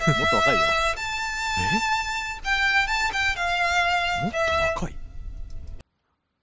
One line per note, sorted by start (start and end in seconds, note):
0.00 0.95 E5
0.96 2.39 A5
2.44 2.87 G5
2.87 3.11 A5
3.12 3.36 G5
3.36 4.31 F5
4.33 4.80 E5